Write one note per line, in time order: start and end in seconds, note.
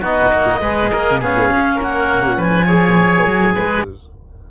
0.00 0.32 B3
0.00 0.61 D#4
0.00 0.59 F#4
0.00 1.21 D#5
0.32 0.61 A#3
0.61 0.90 G#3
0.61 1.21 G#4
0.61 0.90 B4
0.91 1.21 A#3
0.91 1.19 A#4
1.19 1.50 B3
1.19 2.68 C#4
1.19 1.75 G#4
1.19 1.81 F5
1.50 1.79 C#4
1.75 2.37 A#3
1.75 2.34 A#4
1.82 2.40 F#5
2.36 3.25 F3
2.36 2.65 B4
2.36 3.84 G#5
2.65 3.84 G#4
2.65 3.53 C#5
3.26 3.55 F#3
3.55 3.84 G#3
3.55 3.84 B4